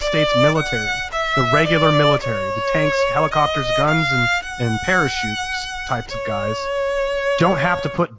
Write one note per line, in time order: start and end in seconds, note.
0.01 0.55 D5
0.55 1.10 F#5
1.12 1.64 E5
1.64 2.19 D5
2.20 3.31 C#5
3.31 3.86 D#5
3.87 4.42 F5
4.42 6.07 F#5
6.09 7.98 C#5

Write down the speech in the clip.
States military, the regular military, the tanks, helicopters, guns, and and parachutes types of guys, don't have to put